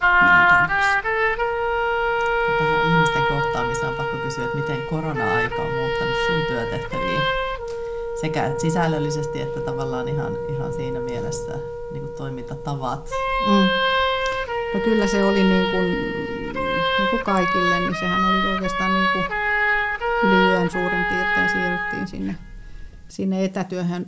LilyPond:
\new Staff \with { instrumentName = "oboe" } { \time 4/4 \tempo 4 = 87 f'4 g'8 a'8 ais'2~ | ais'2.~ ais'8 a'8 | ais'2 c''4 ais'4~ | ais'1~ |
ais'2. c''4~ | c''4 ais'2. | c''4 cis''4 dis''4 cis''4 | gis'4 ais'4 gis'2 | }